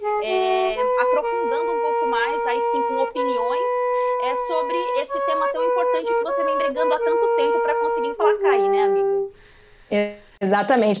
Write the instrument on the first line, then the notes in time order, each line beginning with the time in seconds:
saxophone
0.00 G#4
0.24 F#4
0.75 B4
1.20 A#4
3.13 B4
5.06 C#5
5.53 B4
6.01 A#4
6.24 C#5
6.73 B4
6.97 A#4
8.16 G#4
8.37 G4